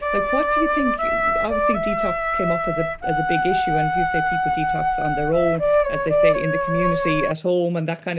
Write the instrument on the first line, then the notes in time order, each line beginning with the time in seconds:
flute
0.00 D5
0.97 E5
1.49 D5
1.73 E5
3.01 F#5
5.32 E5
5.59 D5
5.83 C#5
6.09 D5
6.33 C#5